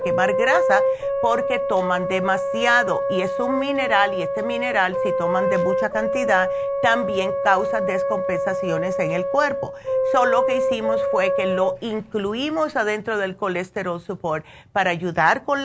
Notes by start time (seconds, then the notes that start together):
0.00 C5
0.99 C#5
4.91 C5
5.90 C#5
9.85 C5
10.80 C#5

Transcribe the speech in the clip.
quemar grasa porque toman demasiado y es un mineral y este mineral si toman de mucha cantidad también causa descompensaciones en el cuerpo. Solo lo que hicimos fue que lo incluimos adentro del colesterol support para ayudar con